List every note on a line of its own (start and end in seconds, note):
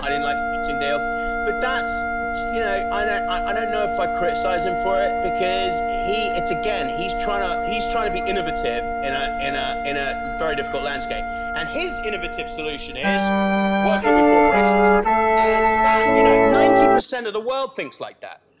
0.00 13.01 A#3
0.00 16.00 D4
0.00 14.00 A#4
0.00 13.02 F5
13.02 14.02 G3
13.02 14.02 G5
14.02 14.52 D4
14.02 14.51 A4
14.02 15.03 F5
14.51 15.02 G3
14.51 15.01 G#4
15.03 16.03 A3
15.03 16.50 A4
15.03 17.00 E5
16.03 17.00 A2
16.03 17.00 C#4
16.50 17.00 G4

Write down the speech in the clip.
Uh, I didn't like the featuring deal, but that's you know, I don't, I don't know if I criticize him for it because he, it's again, he's trying to, he's trying to be innovative in a, in a, in a very difficult landscape, and his innovative solution is working with corporations, and that, you know, ninety percent of the world thinks like that.